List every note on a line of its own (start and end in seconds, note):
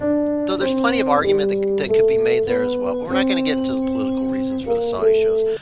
0.00 0.60 D4
0.60 1.22 C4
1.22 1.84 G3
1.88 2.46 A3
2.46 3.08 B3
3.09 4.64 C4
4.66 4.97 A#3
4.99 5.57 A3